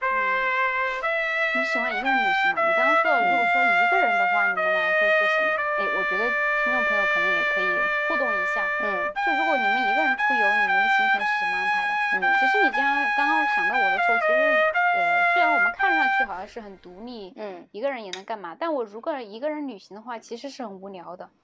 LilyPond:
\new Staff \with { instrumentName = "trumpet" } { \time 4/4 \tempo 4 = 118 c''2 e''4.~ e''16 fis''16 | g''4 e''4 f''2~ | f''4 dis''2 d''4~ | d''1~ |
d''2 g''2 | gis''4 g''4 gis''2 | g''4 gis''2 g''8 f''8 | dis''4 f''2 g''4 | }